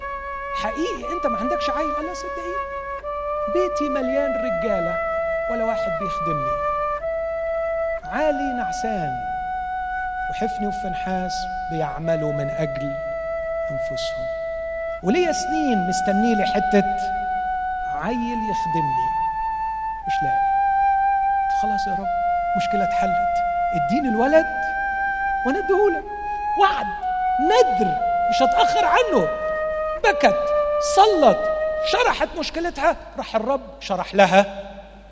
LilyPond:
\new Staff \with { instrumentName = "flute" } { \time 4/4 \tempo 4 = 60 cis''4 d''4 cis''4 d''4 | e''2 d''4 e''4 | fis''1 | e''2. fis''4~ |
fis''2 a''2 | g''2 f''2 | g''2 gis''4 fis''4 | f''4 dis''4 d''4 dis''4 | }